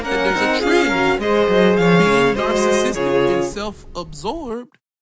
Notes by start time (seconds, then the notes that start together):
0.00 A#3 C#4 A#4 F#5
0.32 C4 D#4
0.59 C#4 F4 G#4 F5
0.88 F#4 A#4
1.18 G#3 G#4 C5 D#5
1.48 F#3
1.76 F3 C#5 F5
2.05 C#3
2.34 G#3 F#4 C5 D#5
2.94 C#3 F4 G#4 C#5